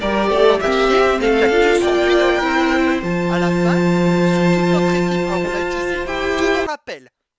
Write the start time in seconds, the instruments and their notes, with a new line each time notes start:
0.00 cello G3, viola G4, violin A#4 D5
0.29 cello A3, violin A4
0.60 cello A#3, viola C4, violin G4 E5
0.89 cello C4
1.20 cello A3, violin A4 F5
1.48 cello D4, viola F4
1.80 cello A#3, violin D5 G5
2.41 cello C4, viola E4, violin C5
3.02 cello F3, viola F4, violin A5
5.47 cello F4
6.06 cello E4, viola G4, violin G5